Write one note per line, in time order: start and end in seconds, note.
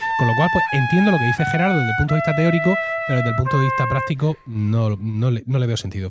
0.00 0.68 A5
0.68 1.37 G#5
1.38 2.07 F#5
2.08 3.45 E5
3.45 4.14 C5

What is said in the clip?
Con lo cual, pues entiendo lo que dice Gerardo desde el punto de vista teórico, pero desde el punto de vista práctico no, no, le, no le veo sentido.